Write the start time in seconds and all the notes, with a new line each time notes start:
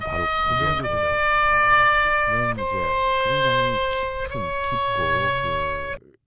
0.00 D#5
0.83 D5
2.57 C5
4.29 C#5